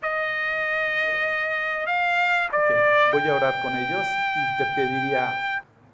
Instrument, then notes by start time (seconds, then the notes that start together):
trumpet
0.02 D#5
1.86 F5
2.51 D5
3.12 G5